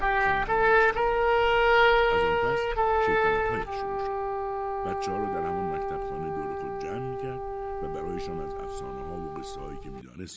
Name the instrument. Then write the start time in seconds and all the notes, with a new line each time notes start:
oboe
0.00 G4
0.47 A4
0.95 A#4
2.76 A4
3.65 G4